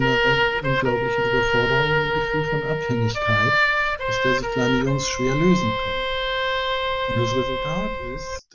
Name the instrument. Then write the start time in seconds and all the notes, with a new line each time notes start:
oboe
0.00 A#4
0.63 C5
0.84 A#4
3.14 D5
3.99 C5
4.42 A#4
4.86 C5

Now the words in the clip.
einer unglaublichen Überforderung und einem Gefühl von Abhängigkeit, aus der sich kleine Jungs schwer lösen können. Und das Resultat ist,